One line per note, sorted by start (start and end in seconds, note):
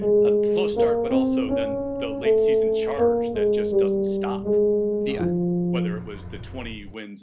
0.00 0.74 G#3
0.76 1.09 A#3
1.09 1.46 C4
1.48 2.23 C#4
2.23 2.97 A3
2.97 3.34 A#3
3.34 3.71 G#3
3.71 4.44 G3
4.44 5.18 G#3
5.19 5.93 F3